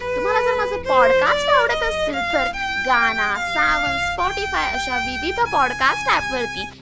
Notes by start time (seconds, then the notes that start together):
0.00 B4
0.84 C5
1.25 D5
1.70 D#5
2.12 F5
2.53 G5
3.35 F5
4.17 G5
5.45 G#5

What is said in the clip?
तुम्हाला जर माझे पॉडकास्ट आवडत असतील तर गाना सावन स्पॉटीफाय अशा विविध पॉडकास्ट ॲपवरती